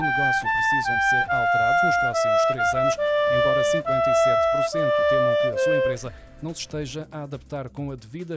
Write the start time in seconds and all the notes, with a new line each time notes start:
0.00 G5
0.43 A5
0.84 G5
1.27 F5
2.12 E5
2.56 F5
2.73 E5
2.97 D5
3.85 E5
4.71 D5
5.52 C5